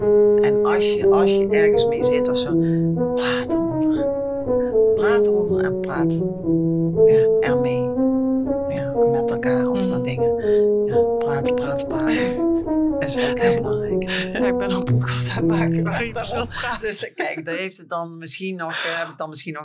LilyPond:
\new Staff \with { instrumentName = "tuba" } { \time 4/4 \tempo 4 = 121 gis2 g4 gis8 ais8 | b4 e4 b4 e'8 dis'8 | cis'4 b8 a8 gis4 fis4 | e8 fis8 e4 a4 b4 |
c'4 cis'4 ais4 b4~ | b8 ais8 gis4 ais4 b8 cis'8 | dis'8 b8 e'8 dis'8 cis'8 b8 ais8 gis8 | fis4 b4 b,4 e4 | }